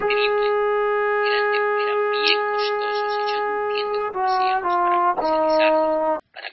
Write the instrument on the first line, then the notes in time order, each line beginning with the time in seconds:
trombone
0.00 G#4
4.13 F#4
4.63 F4
5.20 D#4